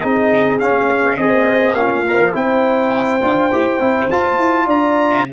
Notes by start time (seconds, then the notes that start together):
0.00 C4 D#4 G#4 D#5
0.59 C#4 F5
1.17 C4 G#4 C5 D#5
1.73 A#3 C#4 F4 F5
2.08 A#4
2.33 C4 E4 C5 G5
3.21 D4 F4
3.52 E4 G4
3.79 C4 E4
4.10 F4 A5
4.37 E4
4.65 D4 D5 A#5